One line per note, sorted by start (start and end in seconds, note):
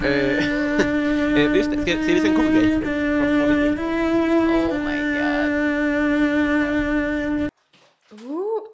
0.00 1.86 D4
1.87 2.81 D#4
2.84 3.77 D4
3.77 4.70 E4
4.70 7.49 D4